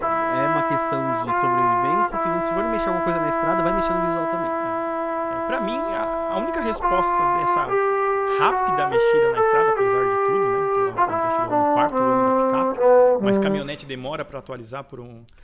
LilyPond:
\new Staff \with { instrumentName = "trombone" } { \time 4/4 \tempo 4 = 141 e'2. f'4~ | f'4 e'2.~ | e'1~ | e'1 |
f'2 g'2 | fis'4 ais'4 a'4 g'4~ | g'4.~ g'16 f'16 e'4 d'4 | c'2 b4 g4 | }